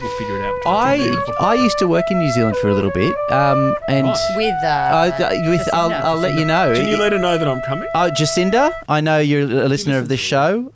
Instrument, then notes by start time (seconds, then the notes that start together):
flute
0.00 B4
0.96 C#5
1.25 D5
1.92 E5
2.51 B4
2.85 C#5
3.16 D5
3.80 E5
4.42 F#5
5.05 E5